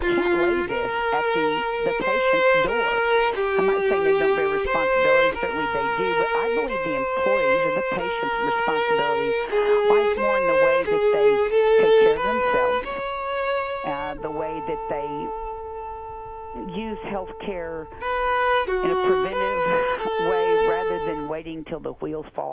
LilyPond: \new Staff \with { instrumentName = "violin" } { \time 4/4 \tempo 4 = 90 f'4 ais'2 c''4 | ais'4 g'2 c''4 | ais'2 c''2 | ais'2~ ais'16 gis'4 c''8.~ |
c''16 gis'4 a'4 b'4 cis''8.~ | cis''4~ cis''16 a'2~ a'8.~ | a'2. b'4 | fis'4 b'4 a'2 | }